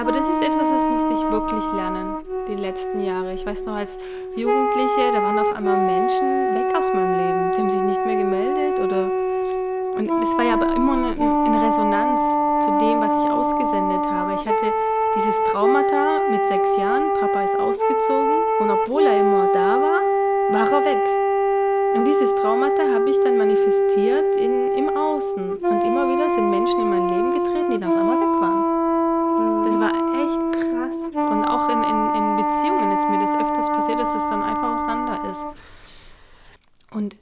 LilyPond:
\new Staff \with { instrumentName = "saxophone" } { \time 4/4 \tempo 4 = 54 dis'2 fis'2 | gis'4 fis'2.~ | fis'4 e'4 d'2~ | d'4 a'4 g'2 |
a'4 g'2.~ | g'2. f'4~ | f'4 e'2. | d'1 | }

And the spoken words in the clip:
aber das ist etwas, das musste ich wirklich lernen, die letzten Jahre. Ich weiß noch, als Jugendliche, da waren auf einmal Menschen weg aus meinem Leben. Die haben sich nicht mehr gemeldet oder. Und es war ja aber immer in Resonanz zu dem, was ich ausgesendet habe. Ich hatte dieses Traumata mit sechs Jahren, Papa ist ausgezogen und obwohl er immer da war, war er weg. Und dieses Traumata habe ich dann manifestiert in, im Außen. Und immer wieder sind Menschen in mein Leben getreten, die dann auf einmal weg waren. Hm. Das war echt krass. Und auch in, in, in Beziehungen ist mir das öfters passiert, dass es dann einfach auseinander ist. Und